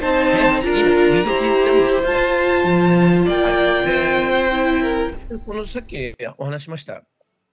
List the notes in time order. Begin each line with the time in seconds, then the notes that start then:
0.00 C4 D#4 C5 A5
0.60 D4 F4 A#4 A#5
1.25 E4 G4 C5
2.03 F4 A5
2.64 F3
3.25 A#3 D5 G5
3.84 C4 C5
4.51 E4
4.82 A#4